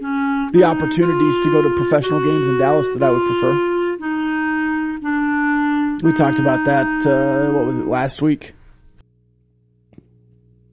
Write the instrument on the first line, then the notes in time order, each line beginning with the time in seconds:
clarinet
0.00 C#4
0.52 D#4
0.99 F4
1.99 F#4
2.98 F4
3.98 D#4
5.01 D4
6.00 D#4